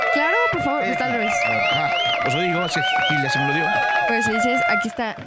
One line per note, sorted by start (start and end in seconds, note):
0.00 0.54 E5
0.55 2.69 F5
2.72 3.24 F#5
3.24 4.31 G#5
4.31 4.85 F5